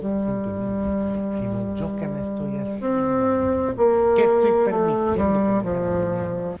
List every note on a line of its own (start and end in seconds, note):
0.00 2.80 G3
2.80 3.74 C4
3.77 4.70 A#3
4.70 5.16 A3
5.16 5.63 G3
5.63 6.57 F3